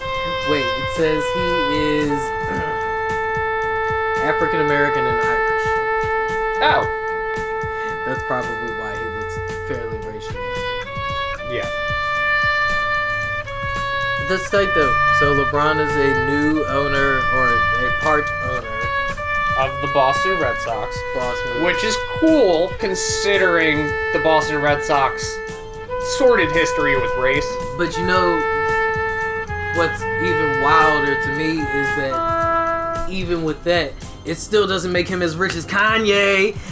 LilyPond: \new Staff \with { instrumentName = "oboe" } { \time 4/4 \tempo 4 = 58 c''4 b'4 a'2~ | a'1~ | a'2 b'8 cis''8 d''4~ | d''4 cis''4 d''4 a'4 |
d''2 cis''8 d''8 cis''4 | b'2 a'2~ | a'4 b'2 a'4~ | a'8 gis'8 a'4. gis'8 e'4 | }